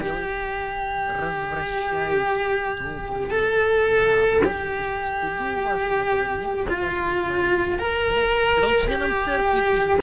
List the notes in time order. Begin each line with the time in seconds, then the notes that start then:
0.00 G4
3.30 A4
4.44 G4
6.69 F4
7.79 A#4
8.87 G4